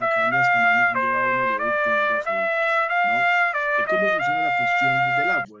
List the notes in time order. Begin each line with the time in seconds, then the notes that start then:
0.00 E5
0.31 F5
0.94 C5
1.58 D5
2.25 E5
2.89 F5
3.53 D5
3.86 D#5
4.19 F5